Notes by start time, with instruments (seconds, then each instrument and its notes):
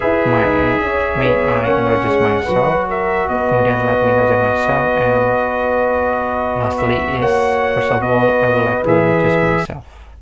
0.00 tuba E4, trombone G#4, horn B4, trumpet E5
0.42 tuba D#4
0.81 tuba C#4, horn C#5
1.24 tuba B3
1.63 tuba A#3, trombone C#4, trumpet F#5
2.04 tuba G#3
2.44 tuba F#3, trombone F#4, horn B4
2.88 horn A#4, trumpet E5
3.28 tuba B3, horn B4, trumpet D#5
6.77 trumpet E5
7.19 tuba A#3, horn C#5, trumpet F#5
8.00 tuba B3, horn B4, trumpet D#5
8.83 tuba E3, trombone G#4, trumpet E5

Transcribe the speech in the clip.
my may I introduce myself, kemudian let me introduce myself, and lastly is first of all I would like to introduce myself.